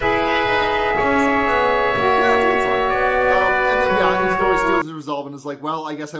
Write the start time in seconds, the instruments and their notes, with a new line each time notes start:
0.00 double bass E4, saxophone G#4, oboe B4, trumpet E5
0.46 double bass D#4
0.97 double bass C#4, oboe C#5
1.47 double bass B3
1.96 double bass A#3, saxophone F#4
2.89 double bass B3, trumpet D5
3.38 oboe B4
3.88 double bass F#3, trumpet C#5
4.39 oboe A#4
4.60 saxophone E4